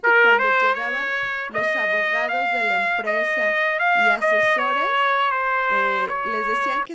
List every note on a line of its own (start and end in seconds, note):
0.03 0.38 A#4
0.38 0.74 C5
0.74 1.50 C#5
1.53 2.28 D#5
2.28 3.04 F5
3.06 3.79 D#5
3.79 4.17 F5
4.20 4.58 D#5
4.58 5.31 C#5
5.31 6.07 C5
6.08 6.84 C#5